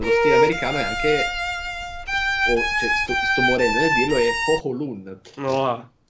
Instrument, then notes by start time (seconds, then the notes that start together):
violin
0.03 A#4
0.51 F5
2.06 G5
2.56 G#5
3.07 G5
3.58 A5
4.09 A#5